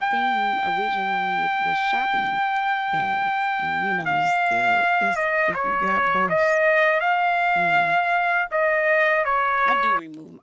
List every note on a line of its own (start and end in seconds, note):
0.00 4.05 G5
4.05 5.16 F5
5.16 5.53 D#5
5.54 6.28 C#5
6.29 7.00 D#5
7.00 8.48 F5
8.51 9.25 D#5
9.25 9.99 C#5